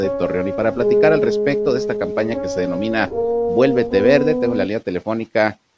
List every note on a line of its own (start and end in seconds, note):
0.01 0.78 C#4
0.78 2.32 G#3
2.32 3.10 C#4
3.12 3.90 A#3
3.90 4.66 B3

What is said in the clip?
de Torreón. Y para platicar al respecto de esta campaña que se denomina Vuélvete Verde, tengo la línea telefónica